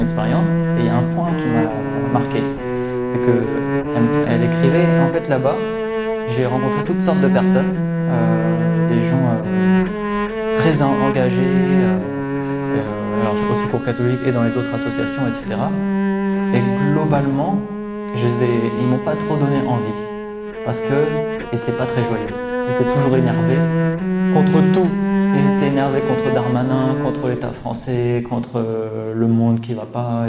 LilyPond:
\new Staff \with { instrumentName = "cello" } { \time 4/4 \tempo 4 = 70 e4. dis8 cis4 b,4 | cis8 d8 e4 a4. gis8 | fis4 e2 fis8 gis8 | a8 gis8 fis4 cis4 gis4 |
cis'2 g2 | gis1 | a4 ais4 b4 e4 | fis4 g4 a4 d4 | }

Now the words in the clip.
expérience. Et il y a un point qui m'a marqué. C'est que elle, écrivait, en fait, là-bas, j'ai rencontré toutes sortes de personnes, euh, des gens euh, très engagés, euh, alors au Secours catholique et dans les autres associations, etc. Et globalement, je les ils m'ont pas trop donné envie parce que ils n'étaient pas très joyeux. Ils étaient toujours énervés contre tout. Ils étaient énervés contre Darmanin, contre l'État français, contre euh, le monde qui va pas,